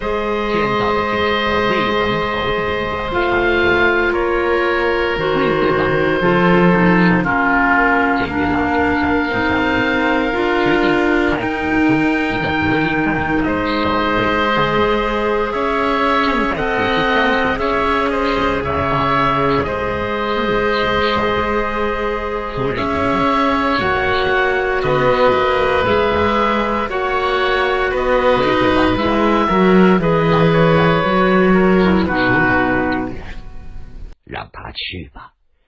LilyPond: <<
  \new Staff \with { instrumentName = "oboe" } { \time 4/4 \tempo 4 = 58 dis''2. f''4 | cis''4 c''2 ais'4 | f''2. g''4~ | g''4 dis''2 e''4 |
fis''4 e''8 dis''8 e''4 dis''4~ | dis''2 e''4 fis''4 | dis''4 e''4 fis''4 dis''4 | e''4 dis''8 cis''4. b'4 | }
  \new Staff \with { instrumentName = "oboe" } { \time 4/4 c''1 | ais'2 a'4 f'4 | ais'1~ | ais'4 c''2 cis''4 |
dis''4 cis''8 c''8 cis''4 c''4~ | c''2 cis''2 | b'2 cis''4 b'4~ | b'8 ais'8 b'4. ais'8 fis'4 | }
  \new Staff \with { instrumentName = "clarinet" } { \time 4/4 gis'2. f'4~ | f'4 fis'4 f'8 dis'8 cis'4 | d'4 dis'4 f'4 dis'4~ | dis'2 gis'2 |
a'4 gis'2.~ | gis'2. fis'4~ | fis'4 gis'4 fis'2 | e'8 fis'8 gis'4 fis'8. e'16 dis'4 | }
  \new Staff \with { instrumentName = "cello" } { \time 4/4 gis2. a4 | ais4 dis4 f4 ais4~ | ais4 c'4 d'4 dis'4 | dis4 gis2 cis'4 |
c'4 cis'4 cis4 gis4~ | gis2 cis'4 ais4 | b8 ais8 gis4 ais4 b8 dis'8 | gis8 fis8 e4 fis4 b,4 | }
>>